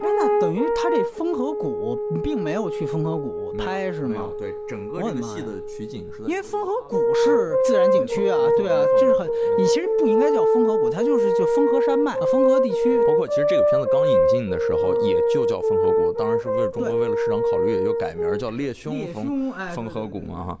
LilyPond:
\new Staff \with { instrumentName = "horn" } { \time 4/4 \tempo 4 = 104 gis'4 ais'4 gis'2~ | gis'1~ | gis'1 | ais'4 c''4 ais'4 c''4 |
ais'4 a'2 ais'4~ | ais'4 c''4 ais'4 d''4 | c''4 ais'2 a'4 | ais'8 c''8 ais'2~ ais'8 gis'8 | }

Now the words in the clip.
哎，那等于他这风和谷并没有去风和谷拍是吗？对，整个这个戏的取景是。因为风和谷是自然景区啊，对啊，这是很，你其实不应该叫风和谷，它就是就风和山脉、风和地区。包括其实这个片子刚引进的时候也就叫风和谷，当然是为中国为了市场考虑，又改名叫猎凶风风和谷嘛哈。